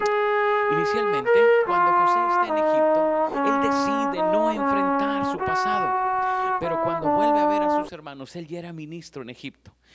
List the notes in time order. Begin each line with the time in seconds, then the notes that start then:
0.00 G#4
1.24 A#4
1.66 F4
2.48 D#4
3.33 C#4
4.15 D#4
4.55 C#4
5.39 F#4
6.62 E4
7.02 D4